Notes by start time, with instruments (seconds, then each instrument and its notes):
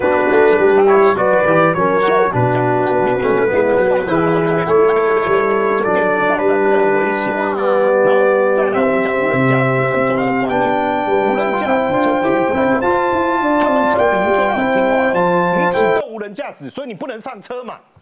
0.00 tuba B3, trombone D4, horn F#4, trumpet B4
0.30 tuba A3
0.59 tuba G3, horn G4
0.87 trombone E4, trumpet C#5
1.14 tuba F#3, trombone F#4, horn B4, trumpet D5
1.45 tuba E3, trombone G4
1.74 tuba F#3, trombone C#4, horn A#4, trumpet C#5
2.01 trombone F#4
2.30 tuba B2, trombone D4, horn F#4, trumpet B4
2.91 tuba B3
3.22 tuba A3, trombone C#4
3.47 tuba G#3, trombone B3, horn E4
3.77 tuba F#3, horn F#4
4.07 tuba E3, trombone E4, horn G#4
4.65 tuba A3, horn A4, trumpet C#5
5.26 tuba G3
5.83 tuba F#3, trombone D4, trumpet D5
6.38 tuba G3, horn G4, trumpet B4
7.57 trombone B3, trumpet D5
8.73 trombone C4, tuba C4, trumpet E5
9.32 tuba C3
9.91 tuba C4
10.17 trumpet F5
10.48 tuba B3, trombone D4, trumpet G5
11.05 tuba G3, horn B4
11.37 trombone E4
11.52 trombone F4
11.65 tuba C4, trombone E4, horn C5
11.92 tuba D4, trombone F4
12.21 tuba E4, trombone G4
12.52 tuba C4, trombone E4
12.81 tuba F4, trombone F4, trumpet A5
13.12 tuba E4
13.40 tuba D4, horn D5
13.66 tuba C4
13.97 tuba A#3, trumpet G5
14.24 tuba G3
14.55 tuba C4, trombone E4, horn C5
15.13 tuba F3, trombone F4, trumpet A5
15.73 tuba A3, trombone E4, trumpet G5